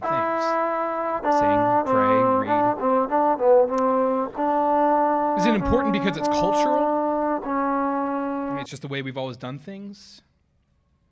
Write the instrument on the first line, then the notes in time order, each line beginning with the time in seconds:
trombone
0.03 E4
1.23 D4
1.85 C4
2.45 D4
2.79 C4
3.08 D4
3.37 B3
3.68 C4
4.36 D4
5.58 C#4
6.18 D4
7.44 C#4